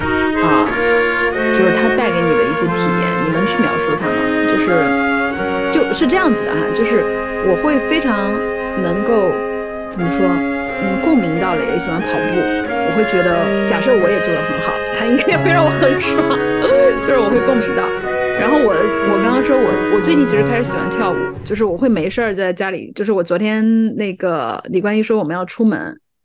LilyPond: <<
  \new Staff \with { instrumentName = "trumpet" } { \time 4/4 \tempo 4 = 90 ais'8 c''8 cis''4 dis''4 cis''4 | c''4 cis''4 dis''4 f''4 | fis''4 dis''2.~ | dis''2. f''4~ |
f''4. fis''8 gis''8 fis''8 f''4 | dis''2. e''8 dis''8 | cis''2. dis''4 | cis''4 b'2 ais'4 | }
  \new Staff \with { instrumentName = "clarinet" } { \time 4/4 fis'8 gis'8 ais'4 c''4 ais'4 | a'4 ais'4 gis'2 | ais'4 gis'2.~ | gis'1~ |
gis'4 ais'4 c''4 cis''4~ | cis''4 c''2 cis''4 | gis'4 fis'8 gis'8 ais'4 b'4 | ais'4 gis'2 fis'4 | }
  \new Staff \with { instrumentName = "cello" } { \time 4/4 dis'4 f'4 fis'4 f'4~ | f'2 dis'4 cis'4~ | cis'4 c'2.~ | c'2. cis'4~ |
cis'2 dis'4 cis'8 f'8 | ais'4 gis'2~ gis'8 fis'8 | e'8 dis'8 cis'4 fis'2 | e'4 dis'4 cis'2 | }
  \new Staff \with { instrumentName = "double bass" } { \time 4/4 dis'4 ais4 a4 ais4 | f4 ais4 c'4 cis'4 | fis4 gis2.~ | gis2. cis'4 |
c'4 ais4 gis4 ais8 gis8 | g4 gis2 cis4 | cis'8 b8 ais8 gis8 fis4 b8 ais8 | gis8 g8 gis8 fis8 f8 cis8 fis4 | }
>>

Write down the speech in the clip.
啊，就是它带给你的一些体验，你能去描述它吗？就是就是这样子的哈，就是我会非常能够怎么说，嗯，共鸣到磊磊喜欢跑步，我会觉得，假设我也做得很好，他应该会让我很爽，就是我会共鸣到。然后我我刚刚说我我最近其实开始喜欢跳舞，就是我会没事儿在家里，就是我昨天那个李冠一说我们要出门，